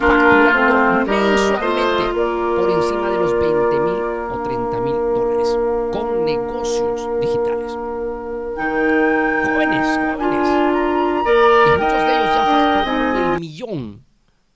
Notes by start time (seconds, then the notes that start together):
0.00 A#3 D4 F4 A#4
0.52 A3 C4 C5
1.05 G3 G4 A#4 D#5
1.58 A3 F4 C5
2.13 A#3 A#4 D5
4.27 D4 F5
8.55 D#3 D#4 G5
9.64 D#4
10.17 D4 F4 G#5
10.72 A#5
11.24 A#3 A#4 D5
11.78 D#4 D#5 G5
12.45 D4
12.83 C4 D#4 G#5
13.13 F4